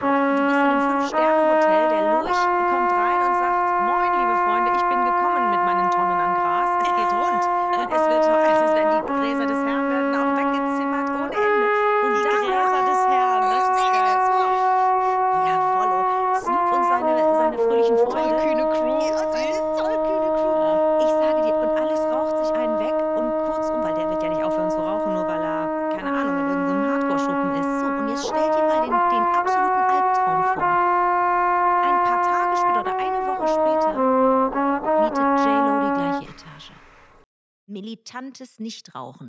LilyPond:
\new Staff \with { instrumentName = "trombone" } { \time 4/4 \tempo 4 = 53 cis'4 dis'4 f'2~ | f'2. dis'4 | cis'2 gis'4 fis'4~ | fis'2~ fis'8 f'8 dis'8 ais8 |
dis'1~ | dis'2. cis'4~ | cis'4 dis'8 f'8 fis'4 f'4~ | f'4 fis'8 dis'8 c'8 cis'16 dis'16 cis'4 | }